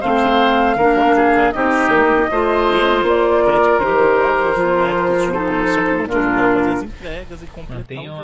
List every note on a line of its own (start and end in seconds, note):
0.00 0.77 A3
0.00 0.77 C4
0.00 0.76 C5
0.00 1.51 F5
0.77 1.53 A#3
0.77 1.53 D4
0.77 1.15 A#4
1.16 1.54 G#4
1.51 1.88 C4
1.51 2.29 D#4
1.51 2.30 G4
1.51 3.03 D#5
1.88 2.26 A#3
2.31 3.02 A3
2.31 3.81 F4
2.31 3.44 C5
3.02 3.78 A#3
3.08 3.79 D5
3.44 5.33 A#4
3.79 4.55 D#3
3.79 4.55 G4
3.79 6.07 C5
4.55 6.05 F3
4.55 5.31 F4
5.32 6.08 D#4
5.32 6.08 A4
6.05 6.81 A#2
6.05 6.86 D4
6.05 6.84 F4
6.05 6.85 A#4